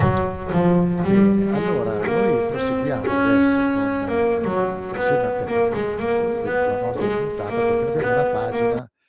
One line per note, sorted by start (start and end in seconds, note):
0.00 0.51 F#3
0.52 1.03 F3
1.04 1.53 G3
1.53 2.04 G#3
2.06 2.54 A#3
2.54 3.04 C4
3.06 4.07 C#4
4.07 4.44 A#3
4.44 4.95 F#3
4.96 5.47 B3
5.47 5.72 A#3
5.73 5.99 G#3
5.99 6.45 A#3
6.45 6.96 B3
7.00 7.49 G#3
7.49 7.99 A#3
8.02 8.52 B3
8.52 8.77 A#3